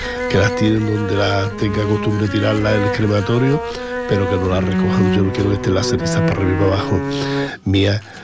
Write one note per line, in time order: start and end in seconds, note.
0.01 0.76 B3
0.77 1.50 A#3
1.50 2.25 G#3
2.25 2.61 C#4
2.61 2.98 B3
3.00 3.73 A#3
3.73 4.48 B3
4.50 5.24 F#3
5.24 5.98 B2
5.98 6.35 E3
6.35 6.72 D#3
6.75 7.50 C#3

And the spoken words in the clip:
que las tiren donde las tenga costumbre tirarlas en el crematorio, pero que no las recojan. Yo no quiero que estén las cenizas para arriba y para abajo mías,